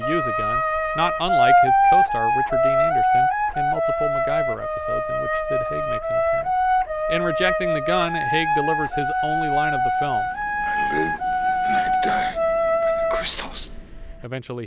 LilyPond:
\new Staff \with { instrumentName = "flute" } { \time 4/4 \tempo 4 = 145 dis''2. f''4 | g''4 gis''4 e''4 fis''4 | gis''8 fis''8 e''2 dis''4~ | dis''2~ dis''8 e''4 fis''8~ |
fis''8 dis''2. gis''8~ | gis''4. fis''2~ fis''8~ | fis''4 gis''2 fis''4~ | fis''4.~ fis''16 e''2~ e''16 | }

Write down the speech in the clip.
use a gun, not unlike his co-star Richard Dean Anderson in multiple MacGyver episodes in which Sid Haig makes an appearance. In rejecting the gun, Haig delivers his only line of the film. I live and I die by the crystals. Eventually,